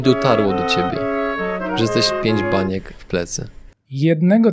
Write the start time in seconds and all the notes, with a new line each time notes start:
0.00 C#4 G#4 C#5 E5
0.45 C4 A4 D#5 F#5
0.91 C#4 G#4 C#5 E5
1.35 F#3 A4 D#5
1.59 D#4 C5 E5
1.68 A#4 F#5
1.78 G#3 G#4 C5 D#5
2.06 F#4
2.25 C#3 F4 G#4 C#5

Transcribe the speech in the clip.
dotarło do ciebie, że jesteś pięć baniek w plecy? Jednego